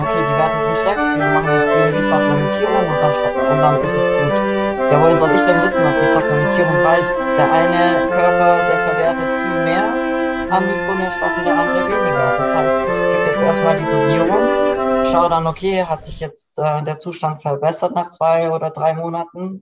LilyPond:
<<
  \new Staff \with { instrumentName = "clarinet" } { \time 4/4 \tempo 4 = 126 e''2 fis''8 g''8 fis''8 e''8 | d''2. e''4 | d''2 e''4 f''4 | g''4 a''2 g''4~ |
g''4 f''2 g''4~ | g''2 a''2~ | a''4 g''8 f''8 e''4 d''4~ | d''4 c''4 d''4 e''4 | }
  \new Staff \with { instrumentName = "saxophone" } { \time 4/4 cis''2 d''8 e''8 d''8 c''8 | b'4. c''8 d''4 c''4~ | c''4 b'4 c''8 b'8 a'8 b'8 | c''1~ |
c''1~ | c''1 | d''2~ d''8 c''4. | b'4 a'4 g'2 | }
  \new Staff \with { instrumentName = "cello" } { \time 4/4 a'2~ a'8 g'8 a'4 | d'4 g'2. | a'4 g'2 f'4 | e'4 f'2 e'4~ |
e'4 a'2 e'4~ | e'2 f'2~ | f'4 g'2 a'4 | g'4 e'4 d'4 c'4 | }
  \new Staff \with { instrumentName = "bassoon" } { \time 4/4 a2 d'4 d4 | g4. a8 b4 c'4 | f4 g4 c'4 d'4 | c'8 ais8 a8 g8 f4 c'4~ |
c'4 f2 c'4~ | c'2 f4 f'8 e'8 | d'8 c'8 b4 c'4 f4 | g4 a4 b4 c'4 | }
>>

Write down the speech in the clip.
okay, die Werte sind schlecht, wir machen jetzt die und die Supplementierung und dann, und dann ist es gut. Ja, woher soll ich denn wissen, ob die Supplementierung reicht? Der eine Körper, der verwertet viel mehr an Mikronährstoffen, der andere weniger. Das heißt, ich gebe jetzt erstmal die Dosierung, schaue dann, okay, hat sich jetzt äh, der Zustand verbessert nach zwei oder drei Monaten,